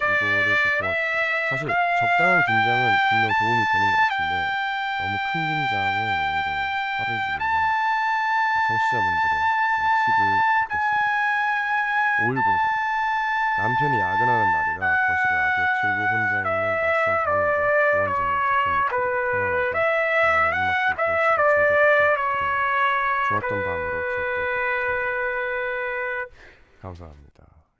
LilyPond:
\new Staff \with { instrumentName = "trumpet" } { \time 4/4 \tempo 4 = 73 d''4 e''4 f''4 g''4 | a''4 g''2.~ | g''4 a''2.~ | a''4 gis''2 a''4~ |
a''2 fis''2 | e''4 d''4 cis''4 b'4 | e''4 fis''8 e''8 d''4 cis''4~ | cis''8 b'2.~ b'8 | }